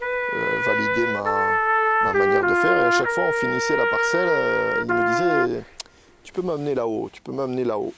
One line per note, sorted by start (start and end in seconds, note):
0.00 1.21 B4
1.25 2.14 A4
2.14 2.42 G4
2.42 3.03 F4
3.05 4.87 A#4
4.89 5.49 F4